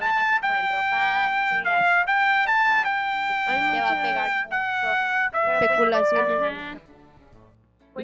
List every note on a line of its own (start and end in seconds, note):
0.00 0.41 A5
0.42 1.64 G5
1.64 2.05 F5
2.06 2.47 G5
2.47 2.84 A5
2.84 4.47 G5
4.50 5.32 F#5
5.32 5.93 E5
5.93 6.54 D5